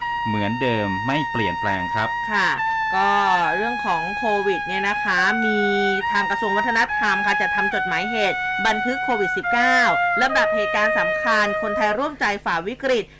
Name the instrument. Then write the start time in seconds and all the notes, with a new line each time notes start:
trumpet
0.00 A#5
2.57 A5
3.42 G#5
5.16 F#5
6.00 A#5
6.88 G#5
7.71 F#5
9.43 F5
10.29 D#5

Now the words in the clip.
เหมือนเดิมไม่เปลี่ยนแปลงครับค่ะก็เรื่องของโควิดเนี่ยนะคะ มีทางกระทรวงวัฒนธรรมค่ะจะทำจดหมายเหตุ บันทึกโควิด -19 ลำดับเหตุการณ์สำคัญ คนไทยร่วมใจฝ่าวิกฤต